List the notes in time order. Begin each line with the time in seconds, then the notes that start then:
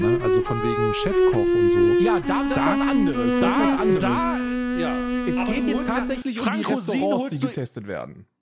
0.00 F4
0.20 F#4
0.44 G#4
1.10 F#4
1.34 F4
2.23 C#4
3.14 B3
3.54 C#4
3.78 F#3
4.01 B3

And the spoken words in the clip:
ne, also von wegen Chefkoch und so, Ja, da, das Da- ist was anderes. Das ist was anderes. Da, ja. es Aber geht jetzt holst ja- tatsächlich um die Rosin Restaurants, die getestet werden.